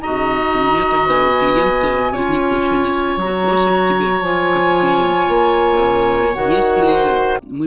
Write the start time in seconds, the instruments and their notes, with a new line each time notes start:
0.00 bassoon D#4, clarinet F#4, oboe D#5, flute A#5
1.05 bassoon B3, flute G#5
2.12 bassoon C#4, clarinet F4, oboe C#5
3.16 bassoon F#3, flute A#5
3.23 clarinet F#4
4.21 bassoon F3, clarinet F4, flute G#5
5.28 bassoon A#3
6.34 bassoon D#3, clarinet F#4, flute F#5
6.86 oboe C5